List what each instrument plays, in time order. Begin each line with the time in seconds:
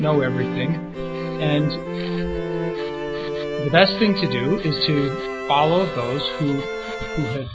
0.00 cello F3, viola B3, violin D4 G4
0.92 cello E3, viola C4, violin G4 C5
1.85 cello F3, viola F4, violin A4
2.32 cello E3
2.75 cello D3, violin D5
3.67 cello G3, viola G4, violin B4
4.61 cello C4, violin C5 E5
5.54 cello B3
6.43 cello A3, viola A4, violin F5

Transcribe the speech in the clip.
know everything. And the best thing to do is to follow those who, who have